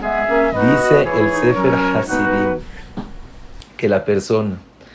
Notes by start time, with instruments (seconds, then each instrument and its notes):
0.00 bassoon G#3, clarinet B3, oboe G#4, flute E5
0.26 bassoon A#3, clarinet C#4
0.52 bassoon B3, clarinet D#4, oboe F#4, flute D#5
0.79 clarinet F#4
1.02 bassoon E3, clarinet E4, oboe G#4, flute C#5
1.30 clarinet D#4
1.53 bassoon F#3, clarinet C#4, oboe A#4
2.04 bassoon B2, clarinet D#4, oboe F#4, flute B4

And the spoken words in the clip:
Dice el Sefer Hasidim que la persona